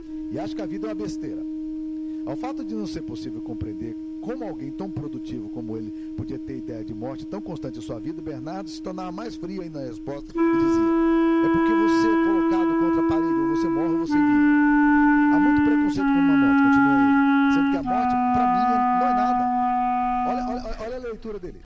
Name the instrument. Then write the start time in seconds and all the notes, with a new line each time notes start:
clarinet
0.00 D#4
10.34 E4
14.07 D4
15.94 C#4
17.83 B3